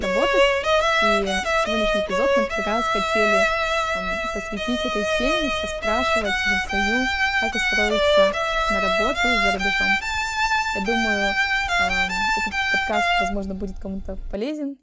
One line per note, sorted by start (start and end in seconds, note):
0.02 0.63 C#5
0.63 0.80 D#5
0.80 1.22 E5
1.26 1.45 F#5
1.45 1.65 E5
1.65 2.06 D#5
2.09 2.49 C#5
2.49 4.56 E5
4.56 5.81 D#5
5.81 6.23 E5
6.24 6.66 F#5
6.69 7.52 G5
7.52 7.90 F#5
7.90 8.31 D5
8.33 9.14 E5
9.14 9.56 F5
9.59 10.01 G5
10.01 10.84 A5
10.85 11.68 G5
11.68 11.89 F5
11.89 12.09 G5
12.09 12.51 A5
12.51 12.92 G5
12.92 13.34 F5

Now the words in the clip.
работать. И сегодняшний эпизод мы как раз хотели э, посвятить этой теме, поспрашивать Джинсаю, как устроиться на работу за рубежом. Я думаю, э, этот подкаст, возможно, будет кому-то полезен,